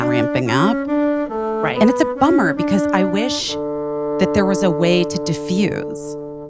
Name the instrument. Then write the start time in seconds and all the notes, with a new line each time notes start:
bassoon
0.00 D4
0.44 C#4
0.86 D4
1.29 A3
1.73 B3
2.15 C#4
2.55 D4
3.47 D3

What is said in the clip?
and ramping up Right. and it's a bummer because i wish that there was a way to diffuse